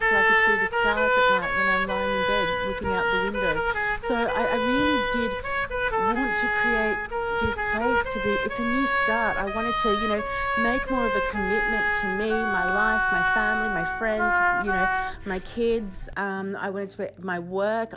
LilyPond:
\new Staff \with { instrumentName = "oboe" } { \time 4/4 \tempo 4 = 127 a'4. ais'8 b'4 cis''4 | b'2 ais'4 b'8 ais'8 | gis'8 ais'8 b'2~ b'8 cis''8 | b'8 a'8 gis'2 ais'4 |
gis'8 ais'8 c''4 cis''2 | dis''4. cis''4. c''4 | gis'2 fis'2~ | fis'2 f'4 fis'4 | }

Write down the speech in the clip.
so I could see the stars at night when I'm lying in bed looking out the window. So I, I really did want to create this place to be, it's a new start. I wanted to, you know, make more of a commitment to me, my life, my family, my friends, you know, my kids. Um, I wanted to, my work.